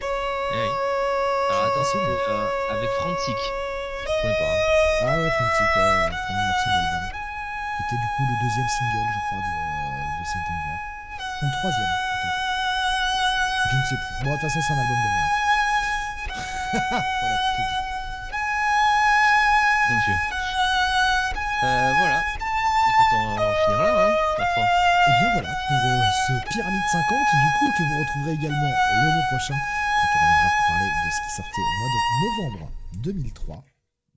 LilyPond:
\new Staff \with { instrumentName = "violin" } { \time 4/4 \tempo 4 = 59 cis''1 | dis''4 e''4 fis''4 gis''4~ | gis''2. fis''4~ | fis''2 gis''2 |
fis''2 gis''2 | fis''4 gis''4 a''4 dis''4 | f''4 fis''4 gis''2 | fis''4 gis''2 ais''4 | }